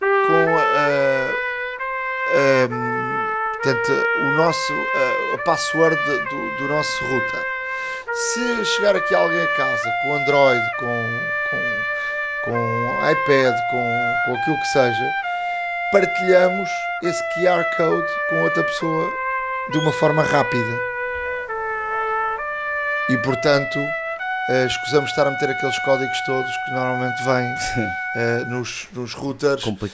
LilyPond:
\new Staff \with { instrumentName = "trumpet" } { \time 4/4 \tempo 4 = 67 g'8 a'8 b'4 c''4 a'4 | ais'4 c''4 d''4 c''4~ | c''4 ais'4 d''4 f''4 | d''2 c''4 f''4 |
g''4 f''2 e''4 | d''4 c''4 b'2 | a'4 d''4 e''4 fis''4~ | fis''1 | }